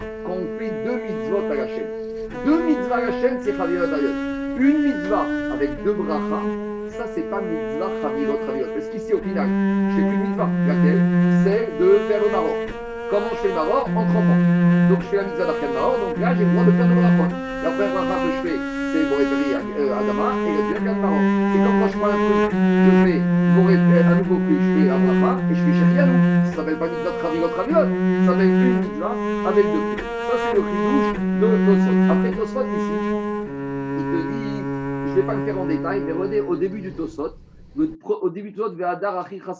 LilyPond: \new Staff \with { instrumentName = "cello" } { \time 4/4 \tempo 4 = 52 a2 b4 cis'4 | d'4 gis4 a2 | g4 f4 a4 ais4 | f4 ais4 f4 c'4 |
cis'4 gis4 g4 gis8 fis8 | f4 fis4 f4 ais4 | fis4 gis4 ais8 gis8 fis4 | gis4 cis2. | }